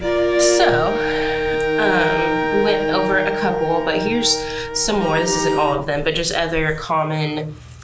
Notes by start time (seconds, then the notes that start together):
0.00 A#3 F4 A#4 D5
0.83 D#3 D#4 G5
4.97 D#4 G4 A#5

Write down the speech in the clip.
So, um, we went over a couple, but here's some more. This isn't all of them, but just other common